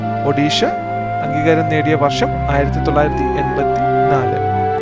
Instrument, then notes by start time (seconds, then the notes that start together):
flute
0.00 F5
2.70 F#5
2.99 G#5
3.58 F5
4.19 F#5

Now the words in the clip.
ഒഡീഷ അംഗീകാരം നേടിയ വർഷം ആയിരത്തി തൊള്ളായിരത്തി എൺപത്തി നാല്